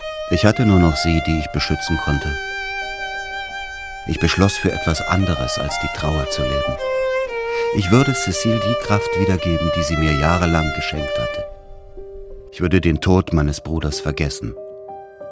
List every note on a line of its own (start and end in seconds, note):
0.00 0.52 D#5
0.52 1.56 F5
1.56 4.16 G5
4.16 4.68 G#5
4.68 4.94 G5
4.94 5.19 F5
5.19 5.70 D#5
5.70 5.96 F5
5.99 6.25 D#5
6.25 6.77 D5
6.78 7.27 C5
7.27 7.79 A#4
7.80 8.32 F5
8.32 8.84 D5
8.84 9.36 A#4
9.38 9.90 D5
9.90 10.42 E5
10.43 10.95 F5
10.96 11.49 D5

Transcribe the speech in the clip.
Ich hatte nur noch sie, die ich beschützen konnte. Ich beschloss, für etwas anderes als die Trauer zu leben. Ich würde Cecile die Kraft wiedergeben, die sie mir jahrelang geschenkt hatte. Ich würde den Tod meines Bruders vergessen.